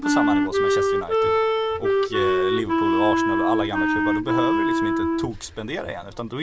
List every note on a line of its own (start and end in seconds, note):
0.00 0.50 D4
0.50 1.03 G4
1.07 1.81 A4
1.81 2.08 G4
2.09 2.62 F#4
2.66 3.70 E4
3.70 4.23 D#4
4.23 5.29 E4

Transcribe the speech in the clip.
på samma nivå som Manchester United och eh, Liverpool och Arsenal och alla gamla klubbar. Då behöver du liksom inte tokspendera igen utan då